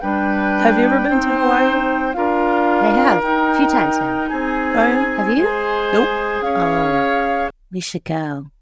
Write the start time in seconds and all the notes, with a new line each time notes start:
0.00 G3 D4 B4 G5
1.08 C4 D#4 C5
2.13 D4 F4 A#4 F5
3.21 D#4 G5
4.27 C4 G#4 G#5
5.37 G#3 G#4 C5
6.41 C#4 C#5 F5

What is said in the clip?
have you ever been to hawaii I have a few times now. oh yeah Have you? nope Oh, we should go.